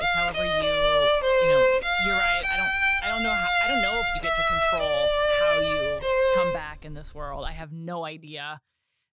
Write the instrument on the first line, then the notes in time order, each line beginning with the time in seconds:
violin
0.00 F5
0.33 D#5
0.62 D5
1.21 C5
1.81 F5
2.42 G5
3.01 F5
4.23 E5
4.79 D5
6.01 C5